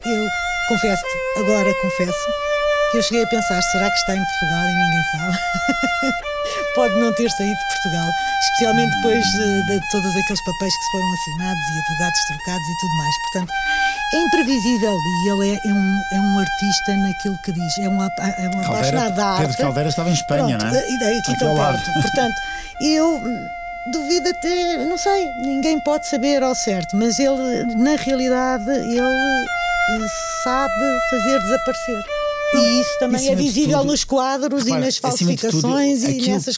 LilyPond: \new Staff \with { instrumentName = "violin" } { \time 4/4 \tempo 4 = 58 f''4 c''4 d''4 f''4 | g''4 f''4 d''4 g''4~ | g''4. gis''8 ais''4 gis''4 | ais''4 g''8 gis''8 ais''4 g''4~ |
g''4 f''2. | g''2 f''2~ | f''1 | g''8 f''8 e''2 d''4 | }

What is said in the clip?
Eu confesso, agora confesso, que eu cheguei a pensar: será que está em Portugal e ninguém sabe? Pode não ter saído de Portugal, especialmente depois de, de, todos aqueles papéis que foram assinados e advogados trocados e tudo mais. Portanto, é imprevisível e ele é, é um, é um artista naquilo que diz. É um, é um apaixonado da arte. Pedro Caldeira estava em Espanha, Pronto, não é? E daí aqui tão perto. Portanto, eu duvido até, não sei, ninguém pode saber ao certo, mas ele, na realidade, ele eh, sabe fazer desaparecer. E isso também é visível nos quadros Repara, e nas falsificações tudo, e aquilo, nessas